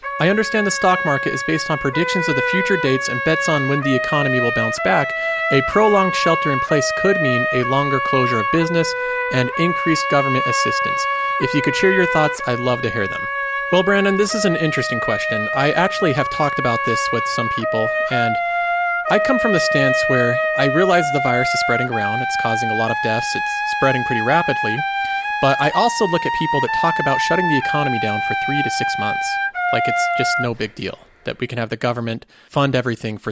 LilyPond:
\new Staff \with { instrumentName = "trumpet" } { \time 4/4 \tempo 4 = 63 cis''2 b'4 cis''4 | dis''4 e''4 cis''4 dis''4 | cis''4 b'4 cis''2 | b'4 cis''2 dis''4~ |
dis''4 cis''4. dis''8 f''4 | dis''2 f''4 g''4 | gis''2 g''8 gis''8 ais''4 | a''4 g''2 f''4 | }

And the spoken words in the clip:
I understand the stock market is based on predictions of the future dates and bets on when the economy will bounce back. A prolonged shelter in place could mean a longer closure of business and increased government assistance. If you could share your thoughts, I'd love to hear them. Well, Brandon, this is an interesting question. I actually have talked about this with some people, and I come from the stance where I realize the virus is spreading around. It's causing a lot of deaths. It's spreading pretty rapidly. But I also look at people that talk about shutting the economy down for three to six months. Like it's just no big deal that we can have the government fund everything for